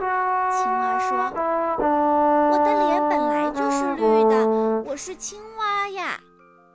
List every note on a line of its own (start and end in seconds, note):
0.00 1.31 F#4
1.35 1.78 E4
1.80 3.53 D4
3.53 3.97 C#4
3.97 4.85 A3